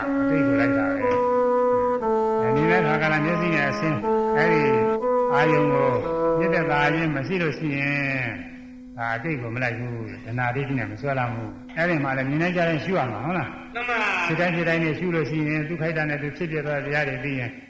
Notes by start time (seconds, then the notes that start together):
0.00 C#4
1.00 B3
2.00 A3
3.01 G#3
4.01 A3
4.99 B3
6.01 E3
7.00 B3